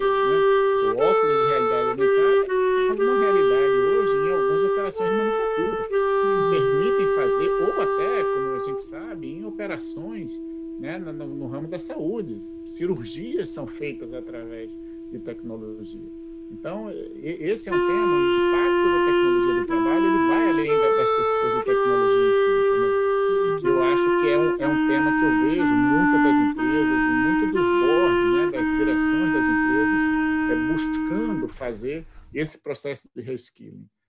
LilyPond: \new Staff \with { instrumentName = "clarinet" } { \time 4/4 \tempo 4 = 61 g'4 a'4 g'8 fis'8 g'4~ | g'4 a'4 g'2~ | g'4 e'2.~ | e'1~ |
e'2 f'2 | e'4 a'4 g'2 | f'4 dis'4 d'4 dis'4 | f'4 dis'2. | }